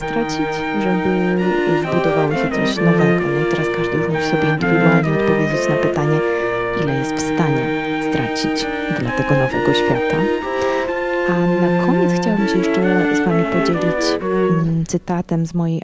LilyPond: <<
  \new Staff \with { instrumentName = "trumpet" } { \time 4/4 \tempo 4 = 131 g''2. ais''4 | g''4 f''8 dis''8 d''8 dis''8 d''4~ | d''4 g''4 f''4 dis''4~ | dis''4 d''2 g''4~ |
g''2.~ g''8. gis''16~ | gis''8. ais''4 g''8 ais''4. a''16~ | a''2.~ a''8 e''8 | fis''4 e''4 d''4 cis''4 | }
  \new Staff \with { instrumentName = "horn" } { \time 4/4 ais'1 | dis''8 d''8 c''8 ais'8 a'4 ais'4~ | ais'2 a'4 ais'4 | c''4 ais'2.~ |
ais'2.~ ais'8. c''16~ | c''8. ais'2 c''4~ c''16~ | c''2. a'4~ | a'4. g'8 fis'8 gis'8 ais'4 | }
  \new Staff \with { instrumentName = "viola" } { \time 4/4 dis'2. f'4 | g'4 c'4 f'2~ | f'4 dis'8 d'8 c'4 g'4 | f'2. dis'4~ |
dis'1~ | dis'8. f'4 dis'8 f'8 g'4 f'16~ | f'2. e'4 | d'4 cis'4 d'8 e'8 fis'4 | }
  \new Staff \with { instrumentName = "cello" } { \time 4/4 dis2 dis'4 d'4 | c'8 ais8 a8 g8 f4 ais4 | ais,4 dis4 f4 g4 | a4 ais4 ais,4 dis4~ |
dis4.~ dis16 dis'4 d'4 c'16~ | c'8. d'4 dis'4 e'4 f'16~ | f'8. f2~ f16 cis'4 | d'4 a4 b4 fis4 | }
>>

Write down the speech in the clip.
stracić, żeby zbudowało się coś nowego. No i teraz każdy już musi sobie indywidualnie odpowiedzieć na pytanie, ile jest w stanie stracić dla tego nowego świata. A na koniec chciałabym się jeszcze z Wami podzielić mm, cytatem z mojej